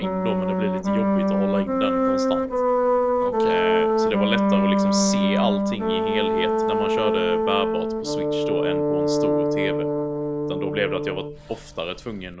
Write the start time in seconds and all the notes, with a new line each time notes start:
0.00 F#3
0.83 G3
1.65 C4
2.49 B3
3.31 A3
4.12 G3
5.78 A3
8.02 D3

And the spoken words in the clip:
in då, men det blir lite jobbigt att hålla in den konstant. Okej. Eh, så det var lättare att liksom se allting i helhet när man körde bärbart på Switch då än på en stor TV. Utan då blev det att jag var oftare tvungen